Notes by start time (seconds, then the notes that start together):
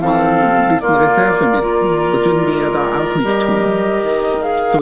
0.00 F3 C4 A4 F5
0.79 A#3 F4 D5
1.60 F4 A#4
2.41 G#3
3.23 G3 G4 D#5
4.03 D#3
4.40 G#4 F5